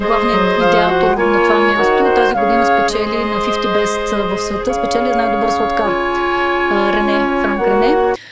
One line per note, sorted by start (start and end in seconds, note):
0.00 0.28 G#3
0.00 0.85 G#4
0.00 1.16 C5
0.00 0.59 D#5
0.32 0.58 F#3
0.58 1.15 F3
0.58 0.86 F5
0.85 1.14 F#4
0.85 1.15 F#5
1.15 1.74 A#3
1.15 1.75 F4
1.15 2.04 C#5
1.15 1.74 G#5
1.75 2.33 D#3
1.75 2.33 F#4
1.75 2.33 F#5
2.04 2.33 C5
2.33 2.88 C#3
2.33 5.83 G#4
2.33 2.92 C#5
2.33 2.88 F5
2.88 4.63 G#3
2.88 4.67 C5
2.88 4.63 D#5
4.67 6.98 C#3
4.67 8.16 C#5
4.67 5.82 F5
5.82 7.58 F4
5.82 7.56 G#5
6.98 7.56 C#4
7.56 8.16 A#3
7.56 8.16 F#4
7.56 8.14 F#5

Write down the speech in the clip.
главният идеатор на това място тази година спечели на 50 Best в света, спечели най-добър сладкар. Рене, Франк Рене.